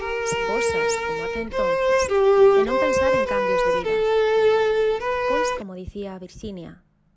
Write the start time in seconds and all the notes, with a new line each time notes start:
0.00 A#4
1.51 C5
2.08 G4
2.67 C5
3.26 B4
3.83 A4
4.99 B4